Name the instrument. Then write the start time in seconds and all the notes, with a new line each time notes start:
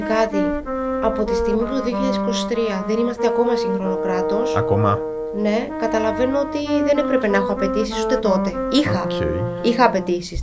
bassoon
0.00 D#4
0.30 D4
0.65 C4
1.25 A#3
1.59 G#3
1.90 G3
2.52 G#3
3.16 A#3
3.82 D#3
5.67 D#4
6.64 D4
6.93 C4
7.27 B3
7.55 C4
7.90 A3
8.22 G3
8.51 C4
8.83 F3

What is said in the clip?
κάτι, από τη στιγμή που το 2023 δεν είμαστε ακόμα σύγχρονο κράτος. Ακόμα. Ναι, καταλαβαίνω ότι δεν έπρεπε να έχω απαιτήσεις ούτε τότε. Είχα. Okay. Είχα απαιτήσεις,